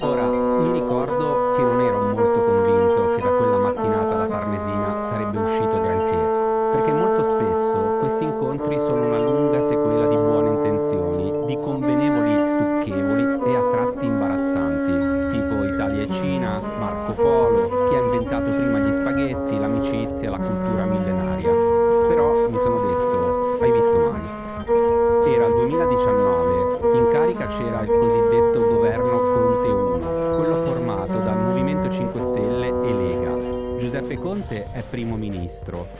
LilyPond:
\new Staff \with { instrumentName = "bassoon" } { \time 4/4 \tempo 4 = 56 b,4 b4 ais4 b8 a8 | gis4 a2. | d2. d'4 | cis'8 b8 cis'2 fis8 gis8 |
ais8 b8 cis'4 cis4 fis4 | ais4 b4 ais8 gis8 ais4 | b4 ais8 gis8 ais4 b4 | e4 fis4 b,2 | }